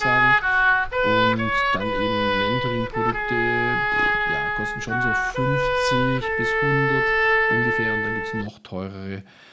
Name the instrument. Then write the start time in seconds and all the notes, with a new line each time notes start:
oboe
0.00 G#4
0.41 F#4
0.91 B4
1.38 C#5
1.79 B4
2.92 A4
3.13 G#4
4.88 F#4
5.34 B4
6.21 A4